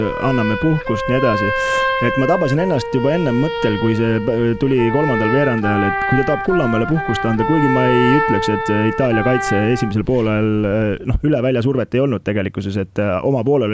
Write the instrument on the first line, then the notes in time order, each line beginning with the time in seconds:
oboe
0.00 B4
0.84 C5
2.57 A#4
4.76 A4
5.61 G4
6.48 F4
6.94 G4
7.37 A4
9.09 G4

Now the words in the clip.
anname puhkust, nii edasi. et ma tabasin ennast juba ennem mõttel, kui see tuli kolmandal veerandajal, et kui ta tahab Kullamäele puhkust anda, kuigi ma ei ütleks, et Itaalia kaitse esimesel poolel noh, üle välja survet ei olnud tegelikkuses, et äh, oma poolel